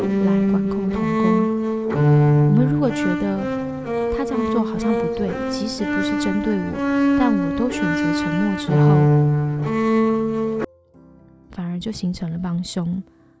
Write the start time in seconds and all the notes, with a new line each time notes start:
0.00 G3
0.95 A3
1.94 D3
2.89 D4
3.36 C4
3.84 A#3
4.32 A3
4.80 A#3
5.31 C4
5.78 D4
6.73 C#4
7.72 D4
8.67 D3
9.65 A3